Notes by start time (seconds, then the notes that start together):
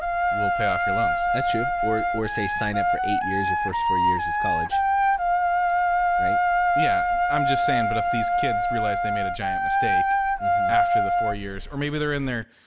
0.00 F5
2.22 G#5
2.72 F5
2.96 F#5
3.20 G#5
3.71 A#5
4.18 G#5
4.70 G5
5.17 F5
9.40 G5
10.38 F5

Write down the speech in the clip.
we'll pay off your loans. That's true. Or or say sign up for eight years. Your first four years is college, right? Yeah, I'm just saying. But if these kids realize they made a giant mistake Mm-hmm. after the four years, or maybe they're in their